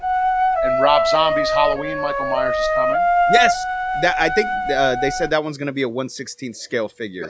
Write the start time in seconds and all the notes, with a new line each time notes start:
0.00 F#5
0.56 E5
1.15 D#5
1.75 C#5
2.34 D#5
2.93 F5
3.52 F#5